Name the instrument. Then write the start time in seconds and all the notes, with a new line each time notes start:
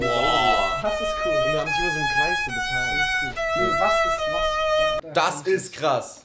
violin
0.01 E5
0.84 D#5
1.66 G#5
2.48 F#5
3.35 E5
4.18 D#5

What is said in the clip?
Dinosaurier. Das ist cool. Und da haben sich immer so im Kreis so gefahren. Das ist cool. Nee, was ist was? Da, da das ist krass.